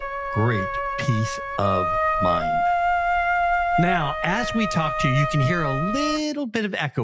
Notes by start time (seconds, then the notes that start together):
0.00 C#5
1.60 D#5
2.39 F5
3.98 D#5